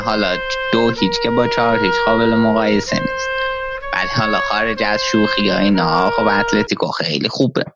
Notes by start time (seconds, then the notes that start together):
0.00 C5
0.96 A#4
2.87 C5
3.81 C#5
4.76 C5
5.73 A#4